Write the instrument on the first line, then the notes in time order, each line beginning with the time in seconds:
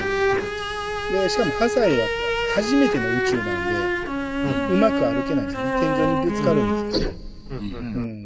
cello
0.00 G4
0.38 G#4
1.84 A#4
2.58 G#4
2.96 F#4
3.35 F4
4.06 C#4
5.53 C4
6.27 G#3